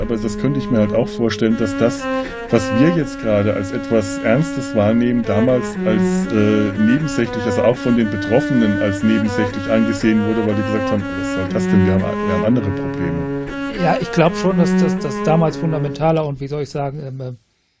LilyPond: \new Staff \with { instrumentName = "cello" } { \time 4/4 \tempo 4 = 120 gis2. cis'4 | c'8 ais8 c'4 cis'2~ | cis'2~ cis'8 a8 gis8 fis8~ | fis8 cis'4 d'8 cis'8 b4 cis'8 |
d'2 cis'8 b8 cis'4 | ais4 c'4 cis'4 fis4 | gis4 cis2 cis'8 c'8 | ais8 gis8 fis4 gis4 cis4 | }